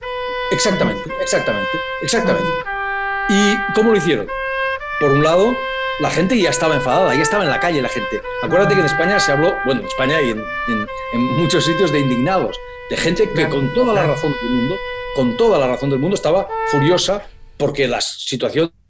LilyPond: \new Staff \with { instrumentName = "oboe" } { \time 4/4 \tempo 4 = 113 b'2 c''2 | b'4 g'2. | c''4 d''4 c''2 | b'4 a'4 g'8 c''4 b'8 |
g'2~ g'8 c''4 d''8~ | d''8 c''2. b'8~ | b'1~ | b'2. a'4 | }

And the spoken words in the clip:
Exactamente, exactamente, exactamente. ¿Y cómo lo hicieron? Por un lado, la gente ya estaba enfadada, ya estaba en la calle la gente. Acuérdate que en España se habló, bueno, en España y en, en- en muchos sitios de indignados, de gente que con toda la razón del mundo, con toda la razón del mundo, estaba furiosa porque la situación